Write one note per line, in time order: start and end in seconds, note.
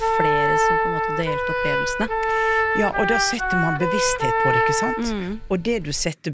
0.00 1.25 A4
1.25 2.08 B4
2.08 2.92 A4
2.92 3.34 G4
3.38 3.79 F#4
3.79 4.19 B4
4.19 5.03 A4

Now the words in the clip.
flere som på en måte delte opplevelsene. Ja, og da setter man bevissthet på det, ikke sant? Mm. Og det du setter